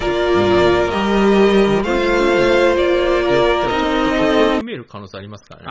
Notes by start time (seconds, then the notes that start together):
0.00 A#3 F4 A#4 D5
0.90 G3 G4 D#5
1.83 A3 F4 C5 F5
2.76 A#3 D5
3.23 A#4
3.68 C4 D#4 D#5
4.16 A4